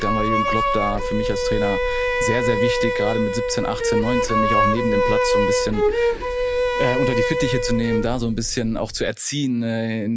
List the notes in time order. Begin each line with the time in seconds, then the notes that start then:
0.00 C#5
0.97 B4
3.79 A#4
4.03 B4
4.28 C#5
4.74 B4
5.73 G#4
5.92 A#4
6.20 B4
7.82 A#4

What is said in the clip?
Dann war Jürgen Klopp da für mich als Trainer sehr, sehr wichtig. Gerade mit 17, 18, 19 mich auch neben dem Platz so ein bisschen äh, unter die Fittiche zu nehmen, da so ein bisschen auch zu erziehen äh, in